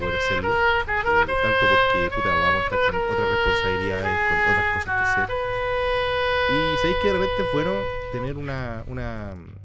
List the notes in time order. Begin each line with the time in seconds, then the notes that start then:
0.00 C5
0.42 A#4
0.87 G#4
1.04 A#4
1.27 C5
2.10 C#5
2.70 B4
2.92 A#4
4.03 G#4
4.86 F#4
5.28 B4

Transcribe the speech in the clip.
poder hacerlo. eh, tanto porque, puta, vamos a estar con otras responsabilidades, con otras cosas que hacer. Y sabéis que de repente es bueno tener una, una,